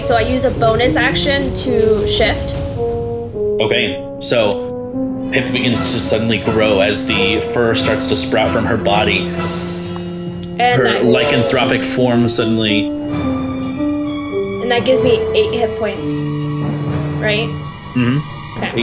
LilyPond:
\new Staff \with { instrumentName = "tuba" } { \time 4/4 \tempo 4 = 109 cis'4 cis8 dis8 f8 fis8 gis4 | cis'4 ais4 gis4 cis'4 | b4 c'2 cis'4 | c'4 ais4 c'2 |
f2.~ f8 g8 | a8 ais8 c'4 f'8 e'8 d'4 | c'4 d'4 g4 a4~ | a4 d2. | }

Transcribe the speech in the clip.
so I use a bonus action to shift. Okay, so Pip begins to suddenly grow as the fur starts to sprout from her body. And Her that, lycanthropic form suddenly. and that gives me eight hit points. Right? Hmm Okay.